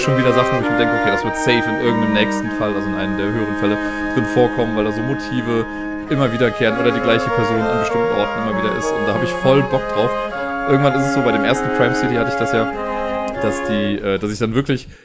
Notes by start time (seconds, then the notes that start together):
0.00 C4 G4 C5 D#5
0.59 D4 F4 A#4 F5
1.21 D#4 G5
1.82 G3 A#5
2.42 G#3 C5 G#5
6.05 G#4 D#5
6.66 C#4 C#5 F5
6.97 C4
7.26 A#3 A#4
7.58 A3 C5 D#5
7.87 A#3 A#4 C#5
8.18 G#3
8.48 F#3 G#4 G#5
8.80 D#3
9.12 F3
9.41 F#3
9.68 G#3 C5 D#5
10.30 C#3 C#5 F5
10.90 C#4 G#4
11.50 C4 D#4 F#5
12.11 C#4 F5
12.72 G#3 C4 D#5
13.34 C#3 F4 C#5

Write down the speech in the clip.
schon wieder Sachen, wo ich mir denke, okay, das wird safe in irgendeinem nächsten Fall, also in einem der höheren Fälle, drin vorkommen, weil da so Motive immer wiederkehren oder die gleiche Person an bestimmten Orten immer wieder ist. Und da habe ich voll Bock drauf. Irgendwann ist es so, bei dem ersten Crime City hatte ich das ja, dass die, äh, dass ich dann wirklich